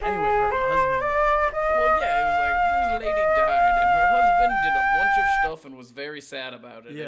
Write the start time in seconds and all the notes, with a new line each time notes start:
0.01 G#4
0.50 C5
1.00 D5
1.52 D#5
2.00 F5
3.02 D#5
3.48 F5
4.49 G5